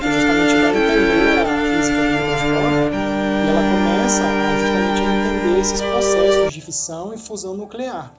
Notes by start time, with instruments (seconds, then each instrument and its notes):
0.00 viola D4, cello D4, violin A4 F5
0.73 cello C#4, viola E4, violin G5
1.44 viola D4, cello D4, violin F5
2.19 cello D3
2.92 cello G3, violin A#4 G5
5.78 viola G4, violin D5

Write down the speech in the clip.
que justamente vai entender a física do microscópico e ela começa a, justamente a entender esses processos de fissão e fusão nuclear.